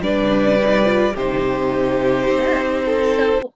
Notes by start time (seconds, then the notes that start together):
0.00 G3 D4 B4 D5
0.61 D#4
0.85 F4
1.13 C3 D#4 G4 C5
2.28 C4
2.85 A4